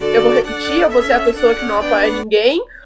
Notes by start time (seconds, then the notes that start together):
0.00 D3 F#4 A4 D5
0.43 D4 A4 D5 F#5
0.90 C#4 E5
1.35 D4 D5 F#5
1.59 C#4
1.80 B3 D4 G5
2.03 F#5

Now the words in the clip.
Eu vou repetir? Eu vou ser a pessoa que não apoia ninguém?